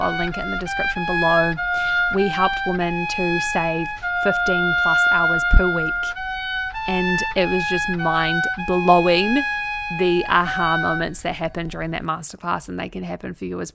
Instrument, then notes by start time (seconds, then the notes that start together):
oboe
0.00 F#5
0.31 F5
0.65 G5
0.94 G#5
1.56 F5
2.17 G5
2.79 G#5
4.02 F5
6.15 F#5
6.73 A5
7.36 G#5
7.98 F#5
8.57 G#5
10.44 F#5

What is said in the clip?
I'll link it in the description below. We helped women to save 15 plus hours per week. And it was just mind blowing the aha moments that happen during that masterclass, and they can happen for you as